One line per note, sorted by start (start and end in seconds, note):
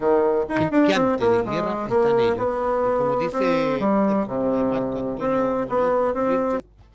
0.00 0.45 D#3
0.48 0.71 D#4
0.71 0.94 D4
0.94 1.17 C4
1.20 1.43 A#3
1.45 1.89 G#3
1.89 2.36 A#3
2.37 3.31 B3
3.32 3.79 C4
3.79 4.26 G3
4.27 5.19 C3
5.19 5.66 C4
5.69 6.14 B3
6.14 6.60 C4